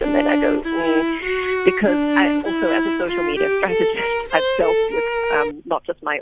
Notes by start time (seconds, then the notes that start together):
0.02 D4
0.63 E4
1.21 F#4
1.85 D4
2.44 E4
3.07 F4
3.35 G4
3.68 A4
3.95 A#4
4.30 C5
4.60 A4
4.90 A#4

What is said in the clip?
And then I go, mm, because I also, as a social media strategist, I've dealt with um, not just my